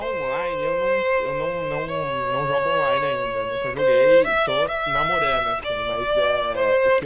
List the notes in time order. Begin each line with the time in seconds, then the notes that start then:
0.00 C5
1.88 C#5
3.77 C5
4.24 E5
4.47 D5
4.67 E5
5.63 D5
6.55 C5